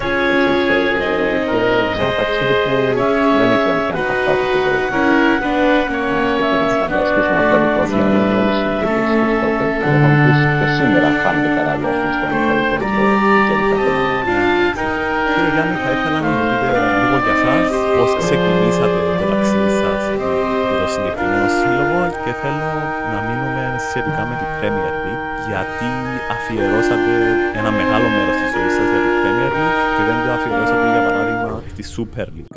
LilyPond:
<<
  \new Staff \with { instrumentName = "clarinet" } { \time 4/4 \tempo 4 = 61 cis''4 dis''2 e''4 | fis''2~ fis''8 e''8 d''4 | e''2 fis''2 | g''4 ais''4 a''4 g''4~ |
g''8 f''4 dis''4 d''4.~ | d''8 dis''4 f''4 g''4.~ | g''2~ g''8 gis''8 g''4 | gis''2 g''4 f''4 | }
  \new Staff \with { instrumentName = "oboe" } { \time 4/4 gis'4. ais'8 c''4 cis''4 | b'4 ais'8 b'8 cis''4 fis'4 | b'4 a'2. | ais'8 c''8 d''4 dis''8 f''8 ais'4 |
dis''8 c''8 d''4 c''4. b'8~ | b'8 c''4 ais'2~ ais'8~ | ais'1 | c''4 ais'2. | }
  \new Staff \with { instrumentName = "viola" } { \time 4/4 f'4 dis'4 gis'2 | fis'4 e'8 d'8 cis'4 d'4~ | d'4 cis'4 d'2~ | d'4 g'4. f'8 dis'4~ |
dis'4 d'8 dis'8 g'8 gis'4 g'8~ | g'4. f'4 dis'4.~ | dis'2. f'4 | dis'4 f'4 dis'4 d'4 | }
  \new Staff \with { instrumentName = "double bass" } { \time 4/4 cis'4 c'4 gis4 cis'4 | dis'4 cis'8 b8 ais4 b8 a8 | g4 a4 d4 d'4 | ais8 a8 g4 c'8 d'8 dis'8 d'8 |
c'8 a8 b8 c'4 f4 g8~ | g8 c'4 d'4 dis'4.~ | dis'8 dis4. dis'4 d'4 | c'4 d'4 dis'4 ais4 | }
>>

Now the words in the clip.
Έτσι, σε, και ναι. σε ένα ταξίδι που δεν ήξεραν και αν θα φτάσουν στον προορισμό τους. Αν το σκεφτείς ότι θα διασχίσουν Ατλαντικό ωκεανό με όλες τις συνθήκες της τότε. Εδώ θα μου πεις και σήμερα χάνονται καράβια πούμε, στο Ανατολικό σε, με καιρικά φαινόμενα. Ναι, ναι, σίγουρα. Κύριε Γιάννη, θα ήθελα να μου πείτε λίγο για εσά πώς ξεκινήσατε το ταξίδι σας με, με το συγκεκριμένο σύλλογο και θέλω να μείνουμε σχετικά με την Premier League. Γιατί αφιερώσατε ένα μεγάλο μέρος της ζωής σας για την Premier League και δεν το αφιερώσατε για παράδειγμα στη Super League.